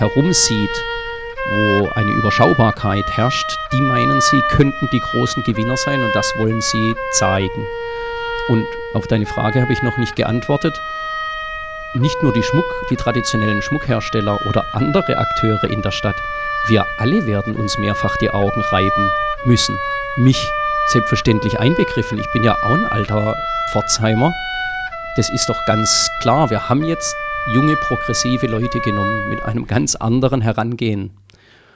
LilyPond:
\new Staff \with { instrumentName = "oboe" } { \time 4/4 \tempo 4 = 65 ais'4. c''8 d''4 dis''4 | d''4 dis''4 c''4 cis''8 c''8 | ais'2 gis'4 dis''4~ | dis''4 b'4 cis''4 dis''4 |
e''4 d''2 cis''4 | d''4 cis''4 d''4 b'4 | d''4 e''4 fis''4 e''4~ | e''4 d''2 cis''4 | }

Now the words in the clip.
herum sieht, wo eine Überschaubarkeit herrscht, die meinen sie, könnten die großen Gewinner sein und das wollen sie zeigen. Und auf deine Frage habe ich noch nicht geantwortet. Nicht nur die Schmuck, die traditionellen Schmuckhersteller oder andere Akteure in der Stadt, wir alle werden uns mehrfach die Augen reiben müssen. Mich selbstverständlich einbegriffen. Ich bin ja auch ein alter Pforzheimer. Das ist doch ganz klar. Wir haben jetzt junge, progressive Leute genommen mit einem ganz anderen Herangehen